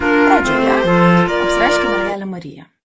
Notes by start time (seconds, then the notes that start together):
0.00 A#3 D4 F4 A#4
0.42 A3 C4 C5
0.65 G4
0.84 F3 F4 A4
1.27 A#3 A#4 D5